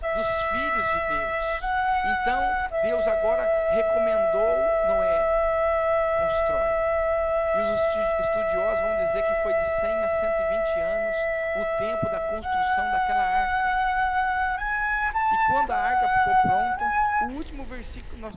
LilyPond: \new Staff \with { instrumentName = "flute" } { \time 4/4 \tempo 4 = 111 e''2. fis''4~ | fis''4 e''2.~ | e''1~ | e''1~ |
e''1~ | e''2. fis''4~ | fis''2. gis''4 | a''4 fis''2 gis''4 | }